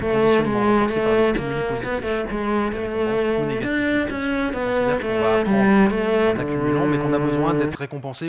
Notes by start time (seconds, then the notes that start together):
0.00 A3
0.45 G#3
0.89 A3
1.37 A#3
1.83 B3
2.02 A3
2.30 G#3
2.72 A3
3.62 D4
4.10 C#4
4.53 B3
5.02 A3
5.45 G3
5.90 A3
6.36 D3